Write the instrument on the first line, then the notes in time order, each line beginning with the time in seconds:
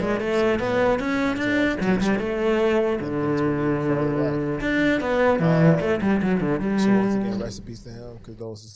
cello
0.00 G#3
0.20 A3
0.59 B3
0.99 C#4
1.36 D4
1.80 F#3
2.00 G3
2.19 A3
3.00 D3
4.60 D4
5.00 B3
5.39 E3
5.80 A3
6.01 G3
6.22 F#3
6.40 D3
6.59 G3